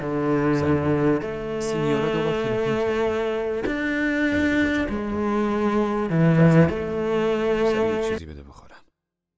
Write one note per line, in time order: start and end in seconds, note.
0.00 1.21 D3
1.21 3.63 A3
3.66 4.87 D4
4.89 6.10 G#3
6.10 6.69 E3
6.69 8.18 A3